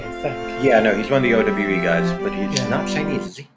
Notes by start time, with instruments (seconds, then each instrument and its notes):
0.00 cello A3, viola C4, violin F4 F5
1.09 cello G3, violin G4 E5
1.66 cello F3
2.18 cello G3, viola B3, violin D5
2.75 violin F4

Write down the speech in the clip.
I think Yeah, no, he's one of the OWE guys, but he's Yeah. not Chinese, is he?